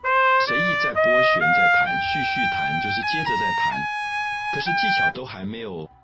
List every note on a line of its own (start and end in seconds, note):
0.03 0.47 C5
0.47 0.93 D5
0.95 1.40 D#5
1.40 1.86 F5
1.86 3.02 G5
3.02 3.25 G#5
3.25 3.71 A#5
3.71 4.64 G#5
4.65 5.12 G5